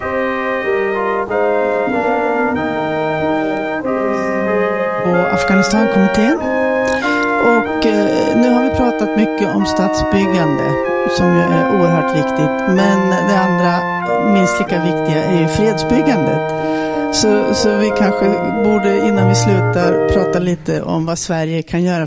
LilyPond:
<<
  \new Staff \with { instrumentName = "trumpet" } { \time 4/4 \tempo 4 = 94 dis''2 f''2 | g''2 dis''2 | f''4 g''4 gis''4 f''4 | g''2. ais''4~ |
ais''4 gis''4 g''2 | a''2 f''4 g''4~ | g''1 | f''2. dis''4 | }
  \new Staff \with { instrumentName = "horn" } { \time 4/4 c''4 ais'4 c''4 ais'4~ | ais'2 c''2 | cis''2 c''4 ais'4~ | ais'2. dis''4 |
cis''8 c''2.~ c''8~ | c''2 d''4 ais'4~ | ais'2. c''4~ | c''4 ais'4. gis'8 g'4 | }
  \new Staff \with { instrumentName = "trombone" } { \time 4/4 g'4. f'8 dis'4 d'4 | dis'2 g'4 gis'4~ | gis'4 ais'4 dis'4 f'4 | dis'2. fis'4 |
g'4. f'4. e'4 | f'2. dis'4~ | dis'1~ | dis'2 d'4 ais4 | }
  \new Staff \with { instrumentName = "tuba" } { \time 4/4 c'4 g4 gis4 ais4 | dis4 dis'4 c'4 gis4 | cis'4 c'16 ais8. c'4 d'4 | dis'1 |
e'4 f'4 c'2 | f2 ais4 dis4~ | dis2 dis'8 d'8 c'8 ais8 | gis8 f8 ais4 ais,4 dis4 | }
>>